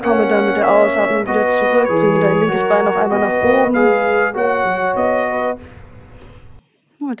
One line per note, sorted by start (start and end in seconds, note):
0.00 1.25 A#3
0.00 1.24 C#4
0.00 1.24 C#5
0.00 0.63 F#5
0.63 1.25 E5
1.25 1.88 B3
1.25 1.88 F#4
1.25 2.48 B4
1.25 1.84 D#5
1.84 2.48 E3
1.84 2.48 G#4
1.84 3.07 C#5
2.48 3.10 F#3
2.48 3.71 F#4
2.48 3.10 A#4
3.09 3.41 B3
3.09 4.34 B4
3.09 3.71 D#5
3.42 3.73 A#3
3.73 4.34 G#3
3.73 4.33 G#4
3.73 4.35 F5
4.33 4.64 A#3
4.33 5.57 F#4
4.33 5.27 C#5
4.33 4.96 F#5
4.64 4.94 F#3
4.95 5.57 B3
4.95 5.58 D#5
5.28 5.59 B4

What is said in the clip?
komme dann mit der Ausatmung wieder zurück. Bringe dein linkes Bein noch einmal nach oben. Mit